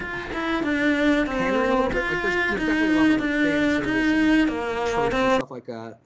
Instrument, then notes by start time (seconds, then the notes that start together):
cello
0.00 F4
0.33 E4
0.63 D4
1.26 C4
1.92 F4
2.58 D#4
3.19 D4
3.84 D#4
4.48 A#3
5.11 C4